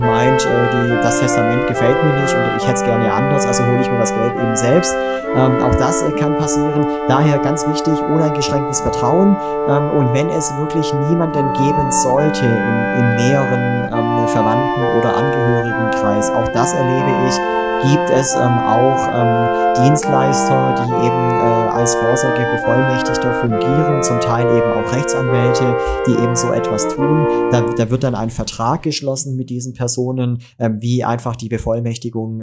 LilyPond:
<<
  \new Staff \with { instrumentName = "flute" } { \time 4/4 \tempo 4 = 69 e''4 f''4 e''4 d''4~ | d''4 e''2 fis''4~ | fis''1~ | fis''4 a''4 g''2 |
a''4 g''2 a''4~ | a''4 g''4 f''4 g''4 | a''4 g''2 f''8 dis''8 | d''8 c''2~ c''8 ais'4 | }
  \new Staff \with { instrumentName = "clarinet" } { \time 4/4 c''4. b'8 c''4 b'4~ | b'4 c''4 a'2~ | a'1~ | a'2 b'2 |
d''2 c''2~ | c''2. ais'4 | a'4 d''4 c''8 ais'8 a'4 | ais'2~ ais'8 a'8 f'4 | }
  \new Staff \with { instrumentName = "saxophone" } { \time 4/4 a'8 g'8 f'4 g'2~ | g'2 e'4 d'4~ | d'1~ | d'1 |
f'2 e'4 f'4~ | f'4 e'4 f'4 e'4 | f'4. dis'16 d'16 dis'4 f'4~ | f'4 g'4 f'8. dis'16 d'4 | }
  \new Staff \with { instrumentName = "bassoon" } { \time 4/4 a4 d'4 e8 f8 g4~ | g4 c'4 cis'4 d'4~ | d'2 d2~ | d4 fis4 g2 |
d'4 ais4 c'4 f8 g8 | a8 f8 c'4 a4 g4 | f4 ais4 c'4 f4 | ais4 dis4 f4 ais,4 | }
>>